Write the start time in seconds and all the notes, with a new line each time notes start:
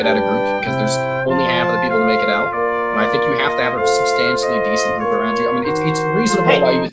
0.00 G3 D4 B4 G5
0.63 C3 E4 C5
1.27 F3 F4 A5
1.89 A3 F5
2.51 A#3 A#4 D5
3.45 D#5
3.76 A3 C5 F5
4.41 D#5
4.99 A#3 A#4 C#5
5.63 D#3 F#4 C5
6.26 F3 F4 A4
6.59 D#4